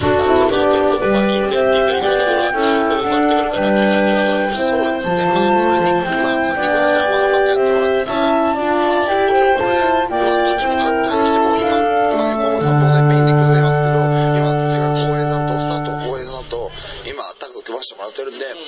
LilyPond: <<
  \new Staff \with { instrumentName = "flute" } { \time 4/4 \tempo 4 = 119 a'4 d''2 e''8. fis''16 | g''2 fis''4 g''4~ | g''2 a''2 | g''2. e''4 |
a''2 g''4 a''4 | g''2 a''4 f''4 | e''4 fis''2.~ | fis''1 | }
  \new Staff \with { instrumentName = "clarinet" } { \time 4/4 fis'4 g'4 b'4 c''4 | d''4 a'2 b'4~ | b'4 c''2.~ | c''4 d''2 c''4 |
e''4 d''4. c''4. | d''4 c''8 ais'8 a'2~ | a'1~ | a'1 | }
  \new Staff \with { instrumentName = "horn" } { \time 4/4 d'8 e'8 d'4 g'2~ | g'8 f'8 e'4 d'2~ | d'4 e'4 f'2 | e'4 d'4 g'2 |
e'4 f'4 g'4 f'8 e'8 | f'4 e'2~ e'8 d'8~ | d'8 cis'8 d'2.~ | d'1 | }
  \new Staff \with { instrumentName = "double bass" } { \time 4/4 d'8 c'8 b4 g4 c'4 | b4 cis'4 d'4 g4~ | g4 c'4 f8 g8 a8 f8 | c'4 b2 c'4 |
cis'4 d'4 e'4 f'4 | ais4 c'4 cis'4 d'4 | a4 d2.~ | d1 | }
>>